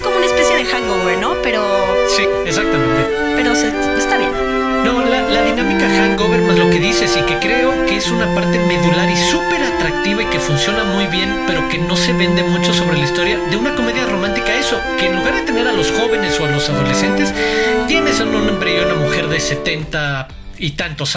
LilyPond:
<<
  \new Staff \with { instrumentName = "violin" } { \time 4/4 \tempo 4 = 97 d''4 fis''4 d''2 | e''4 fis''4 g''4 e''4 | f''4 g''4 a''4 g''4~ | g''4 a''2.~ |
a''4 g''2 a''4~ | a''2. g''4~ | g''4 a''8 g''8 fis''4 e''8 fis''16 g''16 | fis''4 e''8 d''2~ d''8 | }
  \new Staff \with { instrumentName = "violin" } { \time 4/4 b'4 cis''4 b'2 | a'2 g'2 | c''4 ais'4 a'4 d''4 | c''1 |
d''2 c''2~ | c''2 d''2 | c''8 ais'8 a'2 b'4 | a'4 g'8 fis'2~ fis'8 | }
  \new Staff \with { instrumentName = "viola" } { \time 4/4 fis'2. g'4 | e'4 d'2 c'4~ | c'8 d'8 e'4 f'2 | e'4 f'2.~ |
f'2 e'4 f'4~ | f'1 | e'2 d'2~ | d'8 b8 cis'4 a2 | }
  \new Staff \with { instrumentName = "cello" } { \time 4/4 b4 ais4 b2 | cis'4 d'4 b4 c'4 | a4 g4 f4 ais4 | c'4 f2 f'8 e'8 |
d'8 c'8 ais4 c'4 f4~ | f4 f'8 e'8 d'8 c'8 ais4 | c'4 cis'4 d'4 g4 | a4 a,4 d2 | }
>>